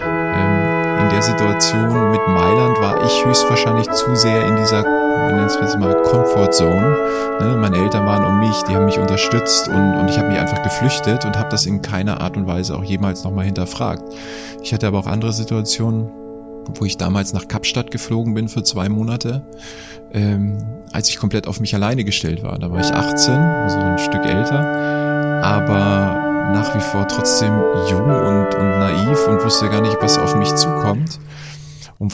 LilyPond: <<
  \new Staff \with { instrumentName = "trumpet" } { \time 4/4 \tempo 4 = 62 b'2 cis''4 d''4 | e''4 fis''4 e''2 | d''4 e''4 fis''2 | e''1~ |
e''1~ | e''2.~ e''8 fis''8~ | fis''1~ | fis''4 e''4. d''4. | }
  \new Staff \with { instrumentName = "horn" } { \time 4/4 gis'2 a'4 gis'4 | a'2 gis'4 a'4~ | a'1~ | a'1~ |
a'1~ | a'1~ | a'1 | b'2 a'2 | }
  \new Staff \with { instrumentName = "trombone" } { \time 4/4 e'2. d'4 | e'4 d'8 cis'8 b4 cis'4 | d'4. cis'8 d'2 | cis'1~ |
cis'1~ | cis'2.~ cis'8 d'8~ | d'1~ | d'2 cis'4 fis'4 | }
  \new Staff \with { instrumentName = "tuba" } { \time 4/4 e2 a4 b4 | cis'4 d'4 e'4 a4 | fis4 a4 d2 | a1~ |
a1~ | a2.~ a8 d8~ | d2. d'8 cis'8 | b8 a8 g4 a4 d4 | }
>>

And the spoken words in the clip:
Ähm, in der Situation mit Mailand war ich höchstwahrscheinlich zu sehr in dieser man nennt es jetzt mal Comfort Zone. Ne? Meine Eltern waren um mich, die haben mich unterstützt und, und ich habe mich einfach geflüchtet und habe das in keiner Art und Weise auch jemals nochmal hinterfragt. Ich hatte aber auch andere Situationen, wo ich damals nach Kapstadt geflogen bin für zwei Monate, ähm, als ich komplett auf mich alleine gestellt war. Da war ich 18, also ein Stück älter, aber nach wie vor trotzdem jung und, und naiv und wusste gar nicht, was auf mich zukommt und